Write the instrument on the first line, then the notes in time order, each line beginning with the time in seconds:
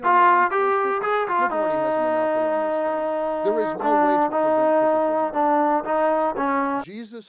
trombone
0.03 F4
0.50 G4
1.02 G#4
1.27 F4
1.50 D#4
3.82 D4
4.31 D#4
5.33 D4
5.84 D#4
6.36 C#4